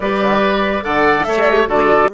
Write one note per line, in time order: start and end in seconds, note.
0.00 0.81 G3
0.00 0.81 G4
0.00 0.84 B4
0.00 0.84 D5
0.81 1.26 D3
0.81 1.44 A4
0.81 1.26 D5
0.81 1.23 F#5
1.23 1.67 A3
1.23 1.69 C#5
1.23 1.65 E5
1.47 1.66 G4
1.66 2.08 D3
1.66 2.08 F#4
1.66 2.08 A4
1.66 2.08 D5